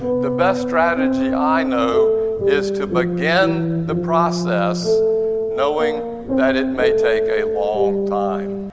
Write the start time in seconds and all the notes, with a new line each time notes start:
0.00 B3
0.95 C4
1.91 A3
2.39 G3
2.90 F3
3.39 E3
3.90 F3
4.83 A3
5.78 A#3
6.28 C4
6.79 A3
7.74 G3